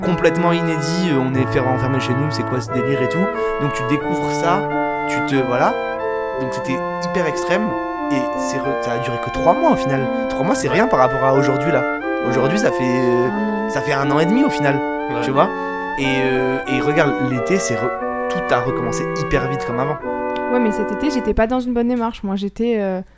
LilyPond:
<<
  \new Staff \with { instrumentName = "trumpet" } { \time 4/4 \tempo 4 = 90 b'2 a'2 | e''4 cis''4 fis''4 f''4 | g''4 a''2.~ | a''4 g''2. |
a''4 f''4 g''4 a''4~ | a''4 fis''4. g''8 a''4 | g''4 fis''4 e''4 d''4 | cis''2 b'2 | }
  \new Staff \with { instrumentName = "horn" } { \time 4/4 gis'2 e'2 | b'4 a'2. | c''1 | d''2 c''2 |
e''4 d''4 c''2 | a'1 | b'4 a'8 b'8 cis''4 b'4~ | b'4 ais'4 fis'2 | }
  \new Staff \with { instrumentName = "trombone" } { \time 4/4 e'2 cis'2 | e'2 d'2 | e'2 f'2~ | f'2. e'4 |
a'2 g'4 f'4 | e'4 d'2 cis'4 | d'8 e'8 fis'4 g'8 fis'4. | g'4 fis'8 e'8 d'2 | }
  \new Staff \with { instrumentName = "tuba" } { \time 4/4 e2 a,2 | gis4 a4 d4 d'4 | c'8 ais8 a8 g8 f4 f'8 e'8 | d'8 c'8 ais4 c'2 |
cis'4 d'4 e'4 f'4 | cis'4 d'2 fis4 | b8 cis'8 d'4 ais4 b4 | e4 fis4 b2 | }
>>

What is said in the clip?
complètement inédit, euh, on est fait enfermer chez nous, c'est quoi ce délire et tout. Ouais. Donc tu découvres ça, tu te voilà. Donc c'était hyper extrême et c'est re- ça a duré que trois mois au final. Mm. Trois mois c'est Ouais. rien par rapport à aujourd'hui là. Aujourd'hui Ouais. ça fait euh, Un an. ça fait un an et demi au final, Ouais. tu vois. Et, euh, et regarde l'été c'est re- tout a recommencé hyper vite comme avant. Ouais, mais cet été, j'étais pas dans une bonne démarche. Moi, j'étais euh,